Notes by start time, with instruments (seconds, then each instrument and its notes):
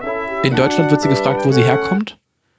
0.00 tuba C#4, trombone E4, horn A4, trumpet E5
0.27 horn G4
0.50 tuba D4, trombone D4, horn F#4, trumpet F#5
1.01 tuba G3, horn B4, trumpet E5
1.26 trumpet F#5
1.37 trumpet G5
1.49 tuba A3, trombone C#4, horn A4, trumpet F#5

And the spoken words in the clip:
In Deutschland wird sie gefragt, wo sie herkommt,